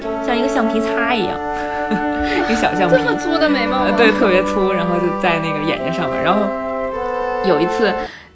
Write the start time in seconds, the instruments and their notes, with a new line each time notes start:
0.00 bassoon A3, cello C#4, saxophone A4, flute E5
1.14 cello D4, bassoon D4, flute F#5
2.31 bassoon D3
3.45 bassoon G3, saxophone B4, flute D5
4.61 cello G4
5.75 bassoon C4, saxophone C5, flute E5
6.92 bassoon B3, cello A4, flute F#5
7.46 bassoon A3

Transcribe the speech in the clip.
像一个橡皮擦一样，一个小橡皮。这么粗的眉毛？对，特别粗，然后就在那个眼睛上面。然后有一次